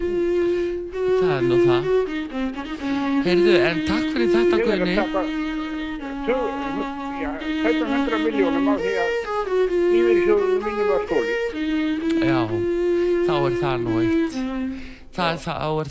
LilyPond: \new Staff \with { instrumentName = "viola" } { \time 4/4 \tempo 4 = 130 f'2 fis'4 f'4 | fis'8 dis'8 c'8 cis'16 dis'16 cis'4 f'4 | dis'4 f'4 dis'2~ | dis'4 cis'2. |
dis'4 cis'8 dis'8 cis'4 ais'4 | gis'8 fis'8 f'4. fis'8 gis'4 | ais'4 dis'4 e'4 f'4~ | f'2 e'4 c'4 | }